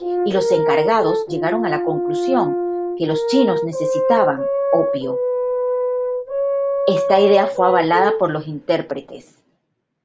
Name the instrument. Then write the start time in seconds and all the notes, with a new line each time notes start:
horn
0.00 F4
0.31 A#4
0.94 A4
1.28 F4
3.04 A#4
3.72 C5
4.35 C#5
5.00 B4
6.27 C#5
7.55 B4
7.91 A4